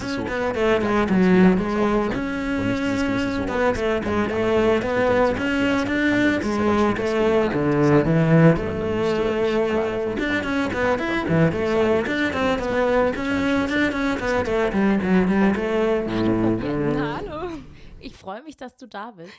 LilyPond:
\new Staff \with { instrumentName = "cello" } { \time 4/4 \tempo 4 = 112 cis'8 b8 a8 gis8 fis4 gis4 | cis'2~ cis'8 b8 a8 gis8 | a4 b4 cis'4 d'4 | gis4 a4 d4 e4 |
a2. d'8 cis'8 | b8 e'8 e8 a4 d'8 c'8 b8~ | b8 cis'4 d'8 cis'8 b8 a8 g8 | fis8 g8 a4 a,4 d4 | }